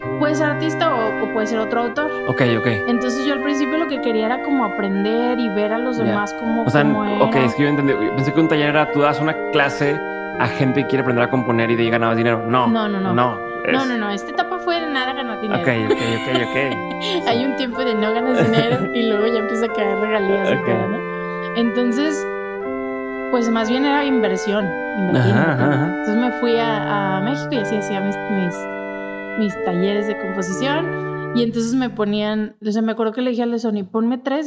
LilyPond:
<<
  \new Staff \with { instrumentName = "trumpet" } { \time 4/4 \tempo 4 = 61 c''2 d''4 dis''4 | f''4 g''2. | f''2 g''2 | f''2. g''4~ |
g''2 f''4 e''4 | f''8 g''8 d''2 e''4 | fis''4 g''4 fis''2 | g''4 e''2 d''4 | }
  \new Staff \with { instrumentName = "trumpet" } { \time 4/4 g'2 d''4. c''8 | ais'2. c''4~ | c''4 ais'4. gis'8 ais'8 c''8 | d''1 |
c''4. b'8 c''8 d''8 e''8 d''8 | c''2 b'4 c''4~ | c''4 b'4 a'2 | b'2 a'2 | }
  \new Staff \with { instrumentName = "horn" } { \time 4/4 dis'2 g'2 | f'4 dis'2.~ | dis'4 d'4 dis'2 | f'1 |
e'4 d'4 a'4 g'4 | a'2 g'2 | a'4 d'2.~ | d'2 cis'4 fis'4 | }
  \new Staff \with { instrumentName = "tuba" } { \time 4/4 c4 c'4 b4 c'4 | d'4 dis'4. d'8 c'8 ais8 | gis4 ais8 gis8 g8 f8 g8 dis8 | ais2. b4 |
c'4 f8 g8 a8 b8 c'8 b8 | a8 g8 f4 g4 c'4 | b8 a8 b8 cis'8 d'4 d4 | g2 a4 d4 | }
>>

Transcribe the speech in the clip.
Puede ser artista o, puede ser otro autor. Ok, ok. Entonces yo al principio lo que quería era como aprender y ver a los demás como, o sea, Ok, es que yo entendí. Pensé que un taller era tú das una clase a gente que quiere aprender a componer y de ahí ganabas dinero. No. No, no, no. No, no, no, no. Esta etapa fue de nada ganar dinero. Ok, ok, ok, ok. Hay un tiempo de no ganas dinero y luego ya empieza a caer regalías y todo, ¿no? Entonces, pues más bien era inversión, invertir. Entonces me fui a, México y así hacía mis, mis, mis talleres de composición y entonces me ponían, o sea, me acuerdo que le dije a Sony, ponme tres